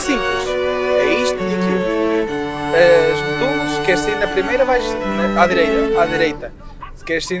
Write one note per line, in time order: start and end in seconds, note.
0.00 0.47 A#3
0.00 1.82 F#4
0.00 0.44 C#5
0.00 0.45 F#5
0.44 1.37 B3
0.44 1.35 B4
0.44 1.36 D5
1.36 1.81 F#3
1.36 4.55 A4
1.36 2.27 C#5
1.81 2.27 A3
1.81 2.26 E4
2.26 4.09 D3
2.26 5.45 D4
2.26 5.00 F#5
4.11 4.33 D4
4.34 4.55 C#4
4.55 4.77 B3
4.55 5.48 B4
4.77 5.00 A3
5.00 5.49 G3
5.00 5.90 E5
5.48 5.94 A3
5.48 5.92 C#4
5.48 6.39 A4
5.91 6.39 D3
5.91 6.37 A3
5.91 6.36 F#5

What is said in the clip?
simples. É isto e aquilo. As rotundas, queres sair na primeira, vais à, direita, à direita. Se queres sair